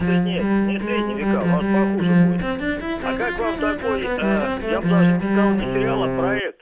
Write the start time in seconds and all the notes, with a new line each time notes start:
0.00 F3
0.39 G3
0.80 G#3
1.20 G3
1.42 F3
1.58 G3
1.99 F3
2.41 C4
2.59 D4
2.80 E4
3.01 C4
3.20 F4
3.40 E4
3.57 D4
3.81 C4
4.02 B3
4.21 G3
4.41 C4
4.61 A3
4.83 F3
5.19 G3
5.61 C3